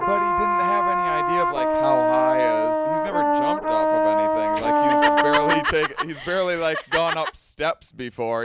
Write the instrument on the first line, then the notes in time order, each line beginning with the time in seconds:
trombone
0.00 F4
1.54 D#4
3.10 D4
3.63 D#4
4.63 D4